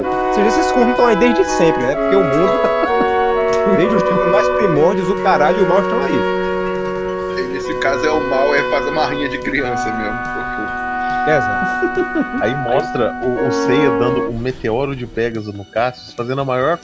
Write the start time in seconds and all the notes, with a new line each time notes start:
0.00 D#4 F#4 B4 F#5
0.97 E4 G#5
1.44 D#4 F#4
1.90 C#4 G#4 C#5 E5
2.40 B3
2.85 A#3 F#4 F#5
3.35 E5
3.81 B3 B4 D5
4.77 F#3 A#4 C#5
7.62 B3 B4 D#5
9.55 B3 F#4
13.34 A#3 C#4 C#5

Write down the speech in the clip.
Ou seja, esses contos estão aí desde sempre, né? Porque o mundo, desde os tempos mais primórdios, o caralho e o mal estão aí. E nesse caso é o mal, é fazer uma rinha de criança mesmo. Exato. Aí mostra o, o Seiya dando um meteoro de Pegasus no Cassius, fazendo a maior